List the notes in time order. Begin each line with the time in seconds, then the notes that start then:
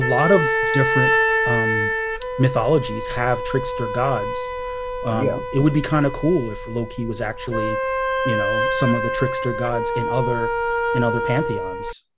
0.00 A4
2.19 B4
7.50 C5
9.72 A#4